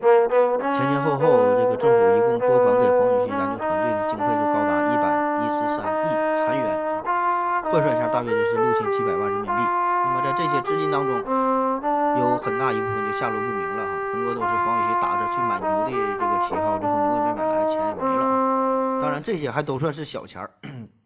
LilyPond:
\new Staff \with { instrumentName = "trombone" } { \time 4/4 \tempo 4 = 100 ais8 b8 cis'4 b4 ais4 | b4. cis'8 dis'4 d'4~ | d'4.~ d'16 dis'2 f'16~ | f'8. dis'4 ais'8 a'8 g'4 f'16~ |
f'4.~ f'16 g'4 c'4 d'16~ | d'8. g'2.~ g'16 | f'2 dis'8 g'8 f'8 dis'8 | d'4 dis'4 c'2 | }